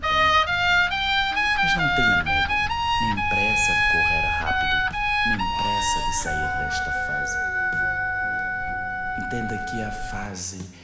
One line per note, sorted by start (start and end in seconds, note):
0.02 0.46 D#5
0.46 0.90 F5
0.90 1.35 G5
1.35 1.57 G#5
1.57 1.78 G5
1.78 2.23 F5
2.25 2.48 G5
2.48 2.69 G#5
2.69 3.14 A#5
3.16 4.45 G#5
4.45 4.90 F#5
4.93 5.37 G#5
5.38 6.25 A#5
6.25 10.26 F#5